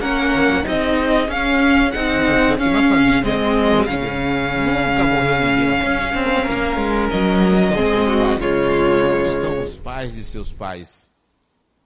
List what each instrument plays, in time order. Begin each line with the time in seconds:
0.00 cello A#3, viola C#4, violin A#4 F#5
0.63 cello C4, viola D#4, violin G#4 D#5
1.28 cello C#4, viola C#4, violin F5
1.91 cello C4, viola D#4, violin F#5
2.58 viola C#4, cello C#4, violin F5
3.23 cello G#3, viola C4, violin D#5
3.85 cello C#3, viola C#4, violin F5
5.82 cello C#4
6.14 cello C4
6.43 cello A#3, violin A#4
6.76 cello G#3
7.10 cello F#3, violin D#5
7.73 cello G#3, viola C4, violin G#4
8.08 violin F#4
8.37 cello C#3, viola G#3, violin F4 C#5